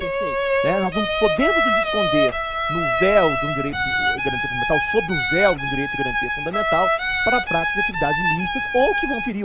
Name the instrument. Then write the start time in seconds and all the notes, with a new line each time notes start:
violin
0.00 C#5
0.92 D#5
1.39 E5
1.84 D#5
2.32 E5
3.72 F#5
4.17 G#5
5.08 F#5
5.58 G#5
6.53 E5
6.99 F#5
7.46 G#5
7.93 A5
8.38 G#5